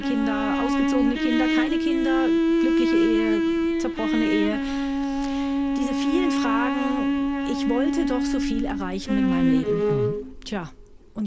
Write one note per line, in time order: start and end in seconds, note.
0.00 1.13 C#4
1.15 1.68 D#4
1.68 3.95 E4
3.96 4.50 D#4
4.50 9.03 C#4
9.06 9.63 C4
9.63 10.19 G#3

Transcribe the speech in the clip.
Kinder, ausgezogene Kinder, keine Kinder, glückliche Ehe, zerbrochene Ehe. Diese vielen Fragen, ich wollte doch so viel erreichen mit meinem Leben. Mhm. Tja, und